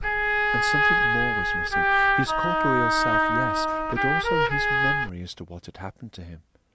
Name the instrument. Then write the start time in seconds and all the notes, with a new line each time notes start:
oboe
0.03 G#4
1.70 G4
2.26 D#4
3.95 G4
4.23 A#4
4.49 G#4